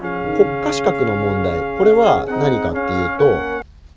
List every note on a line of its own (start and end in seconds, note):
0.00 0.23 F3
0.00 2.27 C#4
0.00 3.18 G#4
0.00 2.26 F5
0.23 0.44 D#3
0.44 1.80 C#3
1.82 2.27 C#4
2.26 2.73 C4
2.26 2.72 D#4
2.26 2.72 F#5
2.72 3.62 C#4
2.72 3.18 C#4
2.72 3.18 F5
3.18 3.62 A#3
3.18 3.62 A#4
3.18 3.62 F#5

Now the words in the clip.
国家資格の問題これは何かっていうと